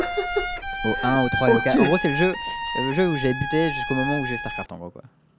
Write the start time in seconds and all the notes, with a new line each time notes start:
0.00 F5
0.61 G5
1.77 G#5
2.33 A#5
2.90 G#5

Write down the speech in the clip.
au 1, au 3 et au Ok. 4. En gros, c'est le jeu, le jeu où j'ai buté jusqu'au moment où j'ai StarCraft en gros, quoi.